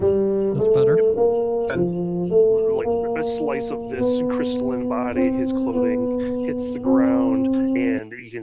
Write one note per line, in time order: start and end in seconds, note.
0.00 0.56 G3
0.57 1.15 A3
1.16 1.73 A#3
1.74 2.30 F3
2.30 2.84 A3
2.84 3.98 A#3
3.98 5.12 B3
5.15 5.72 C4
5.72 6.83 B3
6.83 7.98 C4